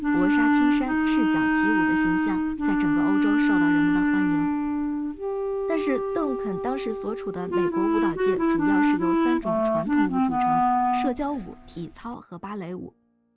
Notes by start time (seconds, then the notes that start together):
0.00 D4
0.85 D#4
2.56 D4
5.14 G4
7.50 F4
7.70 E4
8.15 F#4
8.36 E4
8.57 D4
8.97 E4
9.41 A3
9.86 D4
10.08 C4
10.28 B3